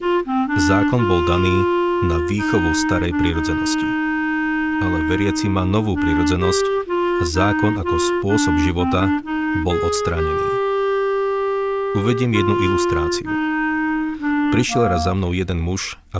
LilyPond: \new Staff \with { instrumentName = "clarinet" } { \time 4/4 \tempo 4 = 127 f'8 c'8 d'4 f'2~ | f'4 dis'4. d'8 dis'4~ | dis'1~ | dis'8 d'4 g'4 f'4 dis'8~ |
dis'8 f'4 d'4 c'8 d'8 dis'8~ | dis'8 gis'4 g'2~ g'8~ | g'2 f'2 | dis'2 d'4 ais4 | }